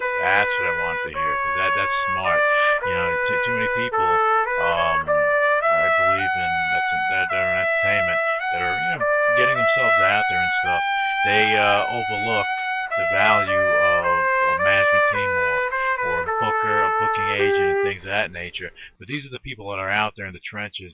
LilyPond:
\new Staff \with { instrumentName = "trumpet" } { \time 4/4 \tempo 4 = 107 b'2 cis''2 | d''4 b'2 a'4 | b'8 cis''8 d''4 e''4 fis''4~ | fis''4 e''2 fis''4 |
d''4 e''4 fis''4 g''4~ | g''4 fis''2 e''4 | d''4 c''4 d''4 b'4 | c''8 b'8 a'2 g'4 | }